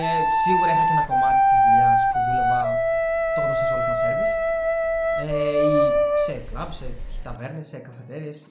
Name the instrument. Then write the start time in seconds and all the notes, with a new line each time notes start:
flute
0.00 A5
1.09 G5
2.12 F#5
2.62 E5
5.28 D5